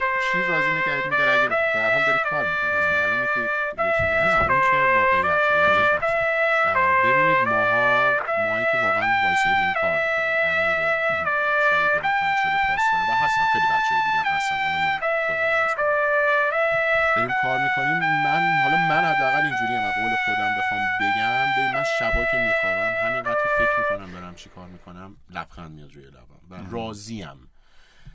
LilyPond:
\new Staff \with { instrumentName = "trumpet" } { \time 4/4 \tempo 4 = 80 c''4. d''8 e''4 d''4~ | d''4 e''4 c''4 d''4 | e''4 c''4 d''4 e''4 | g''4 e''2 d''4 |
g''4 a''2 g''4 | e''4 d''4 e''4 fis''4 | g''2 fis''2 | g''4 e''2 d''4 | }